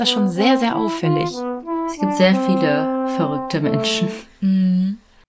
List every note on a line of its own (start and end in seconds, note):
0.00 0.32 B3
0.34 0.66 C4
0.67 0.99 E4
0.99 1.30 F4
1.30 1.62 B3
1.62 1.95 E4
1.95 2.27 D4
2.27 3.56 C4
3.57 4.22 A3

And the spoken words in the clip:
das schon sehr, sehr auffällig. Es gibt sehr viele verrückte Menschen. Mhm.